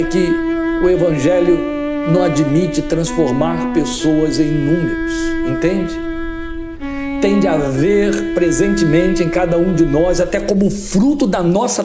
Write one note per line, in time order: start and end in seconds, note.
0.00 0.93 E4
0.93 3.04 D4
3.04 3.98 B3
4.00 6.79 E4
6.79 7.73 C#4
7.75 10.56 E4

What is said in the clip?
é que o Evangelho não admite transformar pessoas em números, entende? Tem de haver presentemente em cada um de nós, até como fruto da nossa